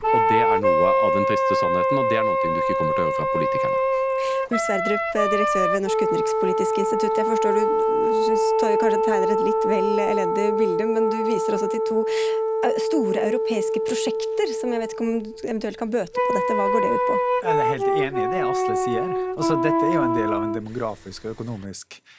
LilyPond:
\new Staff \with { instrumentName = "saxophone" } { \time 4/4 \tempo 4 = 93 a'4 c''2.~ | c''2. e''4 | d''4 a'2.~ | a'1~ |
a'1~ | a'1~ | a'4 b'2 a'8 g'8 | fis'2 e'2 | }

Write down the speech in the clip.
Og Det er noe av den triste sannheten, og det er noe du ikke kommer til å høre fra politikerne. Ulf Sverdrup, direktør ved Norsk utenrikspolitisk institutt. Jeg forstår du syns kanskje tegner et litt vel elendig bilde, men du viser også til to store europeiske prosjekter, som jeg vet ikke om eventuelt kan bøte på dette. Hva går det ut på? Jeg er helt enig i det Asle sier. Altså, dette er jo en del av en demografisk og økonomisk